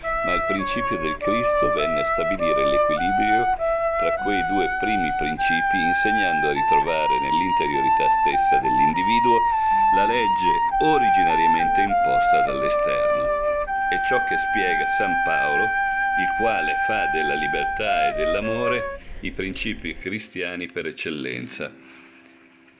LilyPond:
\new Staff \with { instrumentName = "flute" } { \time 4/4 \tempo 4 = 101 e''4 cis''4 d''4 e''4 | d''4 fis''4 e''4 fis''4~ | fis''4 g''2 a''8 ais''8~ | ais''4 a''4 g''8 a''8 ais''4 |
a''4 ais''4 g''4 a''8 g''8 | f''4 d''2 g''4~ | g''1~ | g''2 f''8 dis''8 cis''4 | }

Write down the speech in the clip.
ma il principio del Cristo venne a stabilire l'equilibrio tra quei due primi principi insegnando a ritrovare nell'interiorità stessa dell'individuo la legge originariamente imposta dall'esterno. È ciò che spiega San Paolo, il quale fa della libertà e dell'amore i principi cristiani per eccellenza.